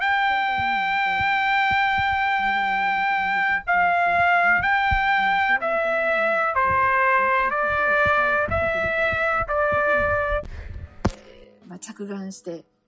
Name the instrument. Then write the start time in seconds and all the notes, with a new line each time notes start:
trumpet
0.00 G5
3.67 F5
4.61 G5
5.61 E5
6.55 C5
7.50 D5
8.50 E5
9.48 D5